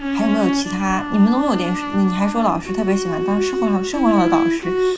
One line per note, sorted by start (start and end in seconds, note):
0.00 0.64 C#4
0.64 2.62 D4
2.65 3.92 F#4
3.92 4.58 E4
4.62 4.95 F#4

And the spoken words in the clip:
还有没有其他？你们总有点，你还说老师特别喜欢当生活上生活上的导师。